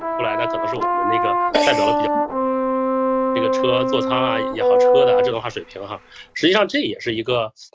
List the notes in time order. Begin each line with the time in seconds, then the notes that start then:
0.00 E4
0.79 F4
1.52 D4
2.31 C4
4.56 B3